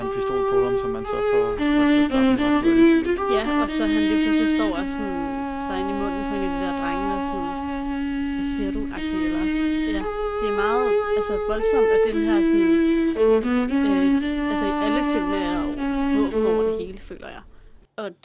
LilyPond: \new Staff \with { instrumentName = "viola" } { \time 4/4 \tempo 4 = 114 g'2 gis'4 d'4 | c'8 d'8 e'8. f'16 g'8 d'8 dis'4~ | dis'4 cis'2.~ | cis'1~ |
cis'4 dis'2 gis'4~ | gis'2 a'4 e'4~ | e'4 a8 b8 cis'4 d'4~ | d'2 cis'4 a4 | }